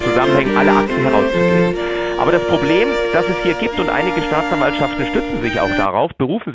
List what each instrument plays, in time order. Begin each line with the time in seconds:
0.00 cello A#3, viola A#3, violin F4 D5
0.21 cello A3, viola C4, violin C5
0.43 cello G3, viola D4, violin G4 A#4
0.86 cello A3, viola C4, violin F4 C5
1.07 violin G4
1.32 cello F3, viola F4, violin A4
1.72 cello A#3, violin A#4 D5
3.71 viola D4, violin F5
5.42 cello D#4, viola D#4, violin G5
5.65 viola D4, cello D4